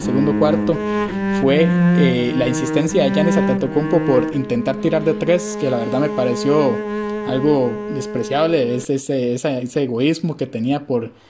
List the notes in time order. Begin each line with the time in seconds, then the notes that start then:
0.02 G#2
0.72 G#3
1.10 G3
1.46 F3
2.16 D#3
2.90 G3
3.60 D#3
4.32 G#3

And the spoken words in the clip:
segundo cuarto, fue eh, la insistencia de Giannis Antetokounmpo por intentar tirar de tres, que la verdad me pareció algo despreciable, es ese, ese, egoísmo que tenía por,